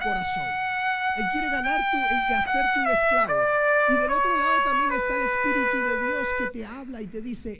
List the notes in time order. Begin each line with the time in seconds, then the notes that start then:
0.00 F#5
1.64 G5
2.46 F#5
2.85 E5
3.27 D5
4.08 C#5
4.90 B4